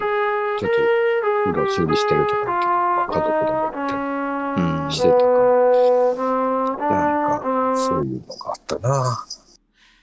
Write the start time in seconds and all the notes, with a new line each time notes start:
0.00 G#4
0.63 A#4
1.22 G#4
1.56 G4
1.88 G#4
2.46 F4
3.10 D#4
3.73 C#4
4.97 B3
6.16 C4
6.79 D4
7.42 C4